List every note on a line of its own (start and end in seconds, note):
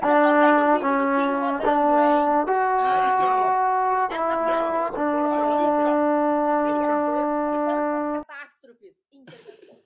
0.02 0.80 D4
0.80 1.63 C#4
1.64 2.47 D4
2.47 4.10 F#4
4.10 4.92 E4
4.95 8.23 D4